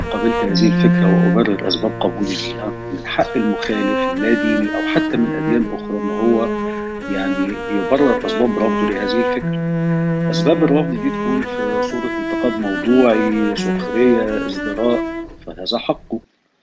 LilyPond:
\new Staff \with { instrumentName = "cello" } { \time 4/4 \tempo 4 = 126 ais4 f2 ais,4~ | ais,2~ ais,8. ais4 c'16~ | c'8. d'4 dis'4 dis4 gis16~ | gis2~ gis8. cis'4 ais16~ |
ais8. b8 a8 gis4 b4 e16~ | e2. gis4 | b4 e'4. d'8 cis'8 b8 | ais8 fis8 b4 cis'8 d'8 e'4 | }